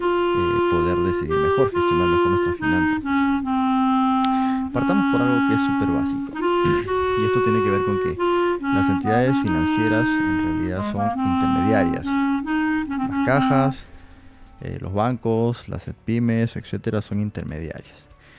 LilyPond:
\new Staff \with { instrumentName = "clarinet" } { \time 4/4 \tempo 4 = 140 f'2. g'4 | f'2 dis'4 cis'4 | c'2. cis'4~ | cis'2~ cis'8. dis'16 f'4 |
fis'2. f'4 | cis'4 b8 cis'8 dis'2~ | dis'4 gis8 ais8 c'2 | cis'4 dis'4 cis'16 c'16 cis'8 c'4 | }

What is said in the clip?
eh, poder decidir mejor, gestionar mejor nuestras finanzas. Partamos por algo que es súper básico. y esto tiene que ver con que las entidades financieras en realidad son intermediarias. Las cajas, eh, los bancos, las pymes, etcétera, son intermediarios.